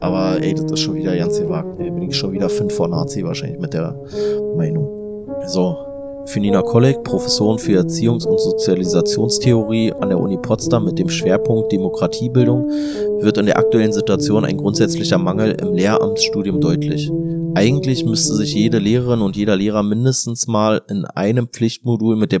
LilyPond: \new Staff \with { instrumentName = "tuba" } { \time 4/4 \tempo 4 = 102 dis2 gis8 fis8 f8 cis8 | gis4 cis2 gis4~ | gis4 cis'2 ais4 | b4 e4 a4 gis4 |
cis'4 b4 e4 a4~ | a4 d'4 gis4 a4 | d4 e4 fis8 gis8 a4 | d4 e4 fis8 e8 d8 e8 | }